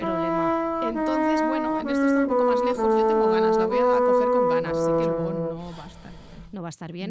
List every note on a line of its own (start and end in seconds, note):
0.00 0.92 E4
0.93 1.83 D#4
1.83 2.27 C#4
2.27 2.73 B3
2.77 3.68 A3
3.68 4.61 B3
4.62 5.55 E3